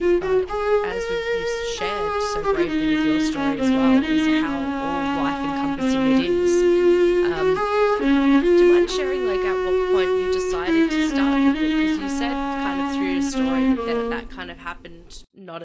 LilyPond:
\new Staff \with { instrumentName = "viola" } { \time 4/4 \tempo 4 = 135 f'8 fis'8 gis'4 ais'2 | gis'4. g'16 f'16 dis'4. cis'8 | c'4 dis'4 cis'2~ | cis'4 c'4 f'2~ |
f'8 fis'8 gis'4 cis'4 f'4 | fis'1 | e'8 dis'8 cis'4 dis'4 cis'4~ | cis'2 c'4 ais4 | }